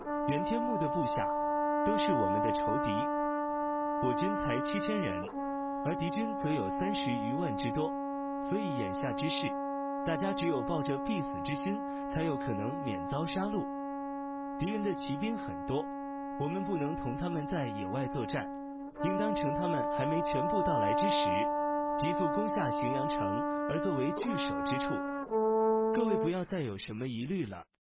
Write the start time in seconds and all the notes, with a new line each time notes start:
0.00 D4
5.31 C#4
18.95 D4
24.24 C#4
25.27 A3